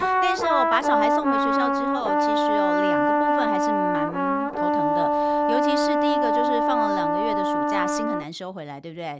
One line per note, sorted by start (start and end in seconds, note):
0.00 0.38 F#4
0.41 0.82 E4
0.82 1.22 D4
1.22 2.04 C#4
2.06 4.12 D4
4.12 4.53 C#4
4.54 8.24 D4